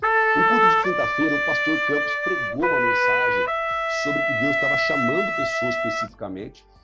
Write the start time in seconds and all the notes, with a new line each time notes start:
0.02 A4
0.83 D5
2.61 B4
3.47 E5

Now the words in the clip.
Um culto de quinta-feira, o pastor Campos pregou uma mensagem sobre que Deus estava chamando pessoas especificamente